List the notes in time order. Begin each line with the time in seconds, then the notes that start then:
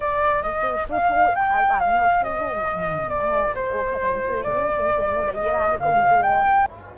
0.00 D5
0.42 D#5
0.91 F5
1.35 G5
1.79 F5
2.23 D#5
3.09 D5
3.55 C5
4.43 D5
5.33 D#5
5.79 F5
6.22 G5